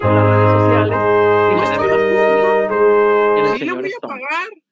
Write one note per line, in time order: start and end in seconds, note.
0.00 0.90 G#2
0.00 0.88 C4
0.00 0.88 D#4
0.00 0.89 G#4
0.88 1.80 G#3
0.88 3.56 D#4
0.88 1.78 G#4
0.88 1.79 C5
1.79 2.69 G3
1.79 2.67 A#4
1.79 2.69 D#5
2.67 3.57 G#3
2.67 3.56 G#4
2.67 3.57 C5